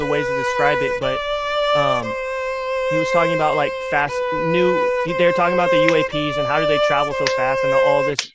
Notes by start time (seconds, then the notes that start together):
0.00 B4
1.01 D5
2.02 C5
4.07 B4
5.08 C5
6.11 D5
7.10 C5